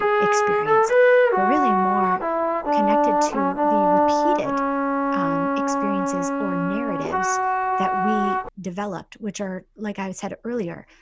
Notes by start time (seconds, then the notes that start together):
0.00 G#4
0.66 A4
0.89 B4
1.31 F#4
2.20 E4
2.64 D4
3.33 C#4
3.55 D4
4.42 C#4
7.12 F#4